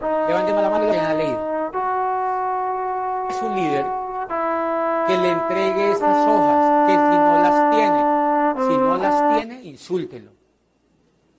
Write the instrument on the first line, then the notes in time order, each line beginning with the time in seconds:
trombone
0.01 D#4
1.72 F#4
4.29 E4
6.00 D4
8.55 C4
9.02 D4